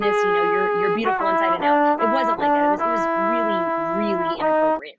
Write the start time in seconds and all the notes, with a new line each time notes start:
0.00 G#4
1.04 F#4
1.19 E4
1.59 D4
1.98 E4
2.40 D4
2.79 E4
4.40 D#4